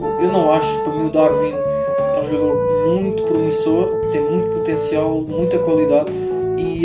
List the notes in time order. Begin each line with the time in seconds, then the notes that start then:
0.01 A4
1.15 B4
1.50 C#5
2.26 B4
3.01 A4
5.29 B4
6.01 F#4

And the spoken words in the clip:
Eu não acho, para mim, o Darwin é um jogador muito promissor, tem muito potencial, muita qualidade e